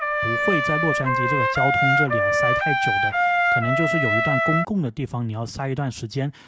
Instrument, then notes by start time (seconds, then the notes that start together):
trumpet
0.00 D5
1.04 C5
1.54 F5
2.09 D5
2.60 G5
3.12 F5
3.61 E5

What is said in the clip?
不会在洛杉矶这个交通这里啊塞太久的，可能就是有一段公共的地方你要塞一段时间，